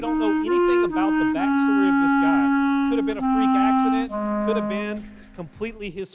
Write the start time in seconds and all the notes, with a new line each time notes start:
0.00 D#4
0.44 F4
0.88 D#4
1.34 C#4
3.17 C4
4.07 G#3